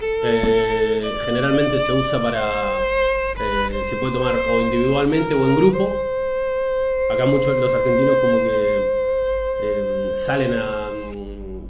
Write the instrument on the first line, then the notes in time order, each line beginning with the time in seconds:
violin
0.00 A4
1.02 D5
2.34 C5
3.36 B4
3.71 C5
5.11 A#4
5.72 C5